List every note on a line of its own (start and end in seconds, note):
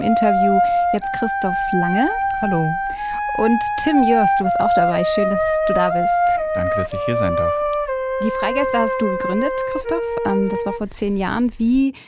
0.00 0.98 F5
1.00 2.95 G5
2.95 3.93 G#5
3.93 4.42 G5
4.43 4.91 F5
4.91 5.89 D#5
5.90 6.37 F5
6.37 6.86 D#5
6.90 7.86 D5
7.86 9.83 C5
9.84 10.82 A#4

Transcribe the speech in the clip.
Interview jetzt Christoph Lange. Hallo. Und Tim Jörs, du bist auch dabei. Schön, dass du da bist. Danke, dass ich hier sein darf. Die Freigeister hast du gegründet, Christoph. Ähm, das war vor zehn Jahren. Wie,